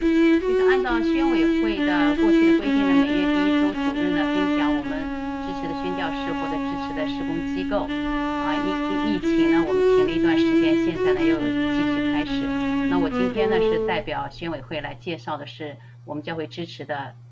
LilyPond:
\new Staff \with { instrumentName = "viola" } { \time 4/4 \tempo 4 = 137 e'4 fis'4 e'2 | d'4 e'4 cis'4 d'4~ | d'8 cis'8 d'2 cis'4~ | cis'1~ |
cis'2 d'2~ | d'4 e'4 fis'4 e'4~ | e'4 fis'8 e'8 d'2 | cis'2 b8 a4. | }